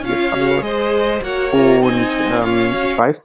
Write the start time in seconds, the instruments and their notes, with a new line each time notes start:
0.00 cello C#4, viola F4, violin C#5 F5
0.33 viola F#4
0.60 cello G#3, viola G#4, violin C5 D#5
1.21 cello A#3, viola F#4, violin C#5 F#5
1.53 viola F4, violin A#5
1.80 cello C4, viola D#4, violin D#5 G#5
2.41 cello C#4, viola F4, violin C#5 F5
2.69 viola F#4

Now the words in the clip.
wie sie jetzt gerade läuft. Und ähm, ich weiß